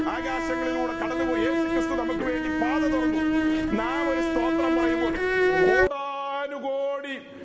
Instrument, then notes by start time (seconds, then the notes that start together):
cello
0.00 E4
2.22 D#4
3.68 E4
5.16 F#4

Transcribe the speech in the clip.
ആകാശങ്ങളിലൂടെ കടന്നുപോയി യേശു ക്രിസ്തു നമുക്ക് വേണ്ടി പാത തുറന്നു. നാം ഒരു സ്തോത്രം പറയുമ്പോൾ കോടാനുകോടി